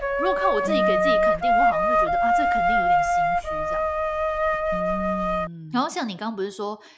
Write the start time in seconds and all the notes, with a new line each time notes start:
0.00 C#5
0.68 D#5
1.40 F5
1.72 D#5
2.05 F5
3.43 D#5